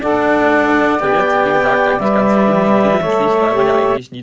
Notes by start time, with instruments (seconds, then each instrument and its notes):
0.00 cello D4, saxophone A4 D5, clarinet F#5
0.99 cello B3, saxophone G4, clarinet G5
1.99 cello G3, saxophone B4, clarinet E5
3.00 cello A3, saxophone A4 C#5
3.50 saxophone G4